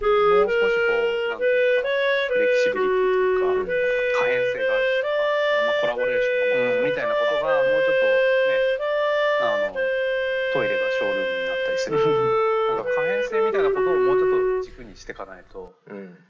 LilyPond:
\new Staff \with { instrumentName = "clarinet" } { \time 4/4 \tempo 4 = 131 gis'4 ais'2 b'4 | cis''4 b'4 fis'2 | b'2 c''4 d''4~ | d''4 b'2~ b'16 d''8.~ |
d''16 c''2. d''8.~ | d''4~ d''16 c''2~ c''8.~ | c''2 a'2 | b'4 a'8 g'8 fis'2 | }